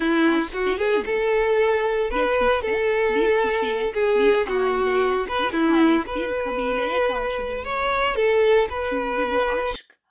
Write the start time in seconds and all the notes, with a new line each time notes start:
0.00 E4
0.53 F#4
0.78 G#4
1.05 A4
2.10 B4
2.61 A4
3.94 G#4
4.47 F#4
5.28 B4
5.52 E4
6.06 B4
7.64 C#5
8.15 A4
8.69 B4